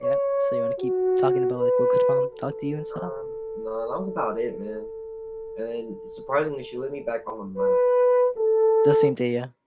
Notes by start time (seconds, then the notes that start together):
0.00 C#5
0.78 F#4
1.54 B4
2.31 A4
7.55 B4
8.36 A4